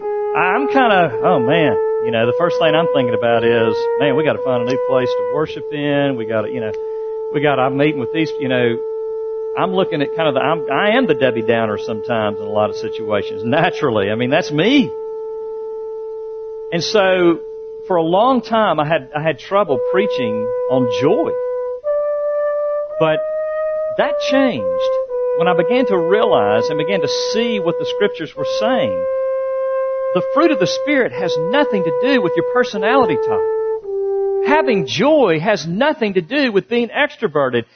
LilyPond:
\new Staff \with { instrumentName = "horn" } { \time 4/4 \tempo 4 = 55 gis'4 a'4 b'4 ais'4 | b'4 a'2.~ | a'1~ | a'1~ |
a'2 b'2 | d''4 dis''4 d''8 c''8 b'4~ | b'2 c''2~ | c''8 b'4. a'4 g'4 | }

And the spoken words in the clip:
I'm kind of, oh man, you know, the first thing I'm thinking about is, man, we got to find a new place to worship in. We got to, you know, we got, I'm meeting with these, you know, I'm looking at kind of the, I'm, I am the Debbie Downer sometimes in a lot of situations, naturally. I mean, that's me. And so, for a long time, I had, I had trouble preaching on joy. But that changed when I began to realize and began to see what the scriptures were saying. The fruit of the Spirit has nothing to do with your personality type. Having joy has nothing to do with being extroverted.